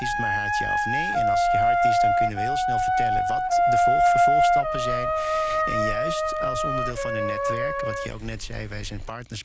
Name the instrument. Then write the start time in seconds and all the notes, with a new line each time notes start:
flute
0.00 G#5
1.14 F5
2.33 F#5
3.49 F5
4.62 D#5
6.94 C#5